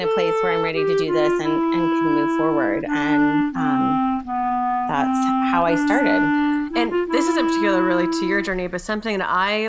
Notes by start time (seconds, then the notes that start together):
0.00 A4
0.73 G4
1.06 F4
1.41 E4
2.85 D4
3.51 C4
4.24 B3
4.93 C4
5.65 D4
6.70 E4
6.89 F4
7.07 E4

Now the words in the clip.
a place where I'm ready to do this and and can move forward. And um, that's how I started. And this isn't particular really to your journey, but something that I